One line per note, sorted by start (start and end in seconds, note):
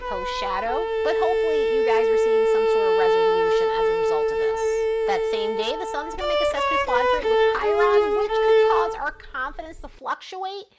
0.00 0.66 B4
0.66 6.18 A4
6.19 6.53 D5
6.55 6.87 C#5
6.87 7.21 B4
7.23 7.57 A4
7.61 8.28 G#4
8.28 8.97 A4